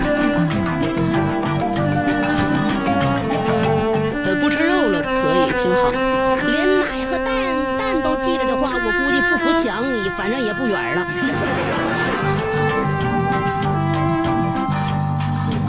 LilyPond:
\new Staff \with { instrumentName = "cello" } { \time 4/4 \tempo 4 = 131 d'4 e'2. | d'2 cis'4 a4~ | a4 d'2 c'4 | b4 c'4 d'4 c'4~ |
c'2. f'4~ | f'8 e'8 f'2.~ | f'4. e'8 f'8 g'8 a'4 | g'2 e'2 | }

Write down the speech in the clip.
呃，不吃肉了可以挺好，连奶和蛋蛋都忌了的话，我估计不扶墙，你反正也不远了。